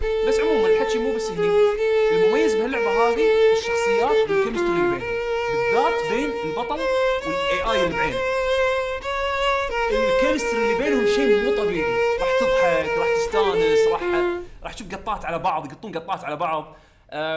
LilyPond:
\new Staff \with { instrumentName = "violin" } { \time 4/4 \tempo 4 = 133 a'2. gis'4 | a'2 ais'4 a'4 | ais'4 a'8 g'8 f'4 ais'4~ | ais'2. c''4 |
cis''4 c''8 ais'8 c''2 | cis''4. ais'8 c''4 ais'4 | gis'2 ais'4 c''4~ | c''8 ais'4 a'16 g'16 a'4 f'4 | }